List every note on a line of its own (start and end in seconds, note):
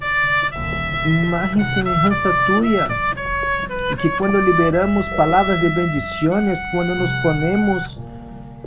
0.00 0.51 D5
0.51 1.56 E5
1.57 1.84 F#5
1.84 2.10 E5
2.10 2.62 D5
2.62 2.89 E5
2.89 3.15 D5
3.16 3.68 C#5
3.69 3.95 B4
3.97 4.21 C#5
4.21 4.72 D5
4.72 6.30 E5
6.30 7.88 F#5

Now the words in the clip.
imagem e semelhança tua. E que quando liberamos palavras de bendições, quando nos ponemos